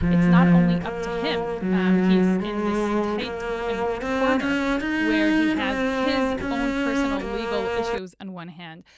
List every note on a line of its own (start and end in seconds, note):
0.01 0.81 F3
0.81 1.61 A#3
1.61 2.40 F#3
2.40 3.20 G#3
3.23 4.01 A#3
4.01 4.40 C4
4.40 4.80 C#4
4.80 5.57 D#4
5.57 6.37 C4
6.41 7.20 C#4
7.20 7.98 A#3